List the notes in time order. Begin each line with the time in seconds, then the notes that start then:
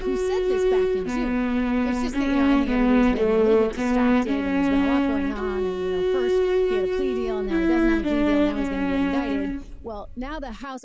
0.00 F#4
1.05 B3
2.13 C#4
2.66 B3
3.17 A3
3.76 B3
4.27 C#4
5.36 F#4
7.50 E4
8.03 D4
8.54 C#4